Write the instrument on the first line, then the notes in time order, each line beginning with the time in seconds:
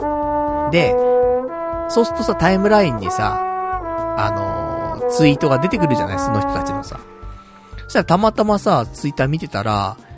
trombone
0.00 D4
0.73 B3
1.47 E4
3.04 F#4
3.81 E4
4.97 B3
5.36 E4
5.76 D4
6.09 C#4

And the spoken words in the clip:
で、そうするとさ、タイムラインにさ、あのー、ツイートが出てくるじゃない？その人たちのさ。そしたらたまたまさ、ツイッター見てたら、